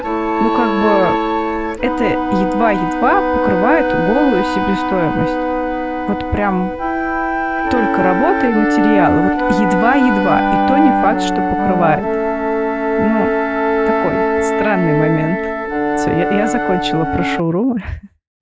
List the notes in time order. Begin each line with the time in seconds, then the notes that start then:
0.00 A3 E4 C#5 A5
1.76 B3 D#4 B4 F#5
6.77 E4 G5
7.63 C#4 A4
8.50 D4 F#5
9.36 B3 B4
10.25 G3 G5
11.09 F#3 A4 F#5
11.57 G3
11.99 A3 C#4 E5
15.67 D3 D4 F#5
16.98 C#4